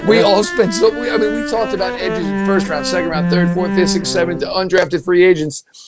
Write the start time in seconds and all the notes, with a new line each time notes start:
0.00 E4
0.42 F4
0.64 E4
0.89 D4
1.58 C4
1.78 B3
1.99 A3
2.21 G3
2.67 C4
3.13 F3
3.57 G3
4.01 C3